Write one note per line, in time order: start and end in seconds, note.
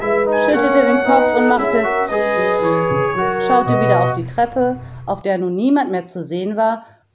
0.00 0.53 G#3
0.00 0.25 E4
0.00 0.54 B4
0.00 0.26 E5
0.25 0.51 D#4
0.25 0.53 G#5
0.53 1.05 A#3
0.53 1.04 C#4
0.53 1.06 C#5
0.53 1.57 F#5
1.04 1.58 B3
1.04 1.56 D#4
1.04 1.32 B4
1.32 1.58 A4
1.57 2.10 C#4
1.57 1.83 E4
1.57 1.83 G#4
1.57 2.07 E5
1.83 2.09 F#4
1.83 2.07 A#4
2.07 2.35 G#3
2.07 3.15 G#4
2.07 3.12 B4
2.07 2.59 D#5
2.35 2.60 F#3
2.60 2.86 E3
2.60 3.66 C#5
2.90 3.14 C#3
3.14 3.66 F#3
3.14 4.21 F#4
3.14 3.64 A#4
3.64 4.18 B2
3.64 4.17 B4
3.64 4.18 D#5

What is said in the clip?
Schüttelte den Kopf und machte Tss, schaute wieder auf die Treppe, auf der nun niemand mehr zu sehen war,